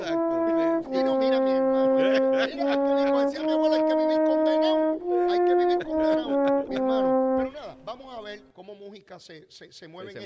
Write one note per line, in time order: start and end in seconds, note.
0.00 0.83 E4
0.84 2.51 C4
2.52 3.33 C#4
3.33 4.99 D#4
4.99 5.83 F4
5.83 6.23 D#4
6.23 6.64 C#4
6.67 7.50 C4